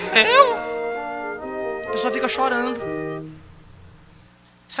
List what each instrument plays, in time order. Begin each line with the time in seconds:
0.00 tuba F#3, trombone D#4, horn A#4, trumpet F#5
0.23 tuba G#3
0.49 tuba A#3, trumpet F5
0.95 trombone D4
1.19 horn G#4
1.36 tuba C4, trombone D#4, horn G4, trumpet D#5
1.62 tuba A#3
1.84 tuba A3, trombone F4, horn C5
2.09 trombone G4
2.30 tuba A#3, trombone G#4, horn A#4, trumpet D5
2.77 tuba D#3, trombone G4, trumpet D#5